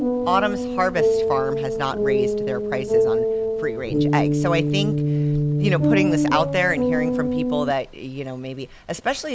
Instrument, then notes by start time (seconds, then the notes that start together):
tuba
0.00 B3
0.95 A3
1.92 G#3
2.87 A3
3.90 D3
5.80 D4
6.29 C#4
6.75 B3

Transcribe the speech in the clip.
Autumn's Harvest Farm has not raised their prices on free range eggs. So I think you know putting this out there and hearing from people that you know maybe especially